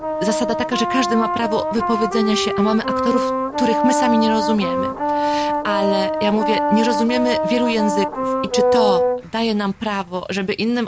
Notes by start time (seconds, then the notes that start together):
0.00 D#4
0.71 F4
1.41 D#4
1.78 F4
2.10 G4
2.83 C4
3.52 D4
4.59 C4
4.98 D4
5.64 D#4
6.38 D4
7.07 D#4
7.75 D4
8.14 C4
8.49 B3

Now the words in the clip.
zasada taka, że każdy ma prawo wypowiedzenia się, a mamy aktorów, których my sami nie rozumiemy. Ale ja mówię, nie rozumiemy wielu języków i czy to daje nam prawo, żeby innym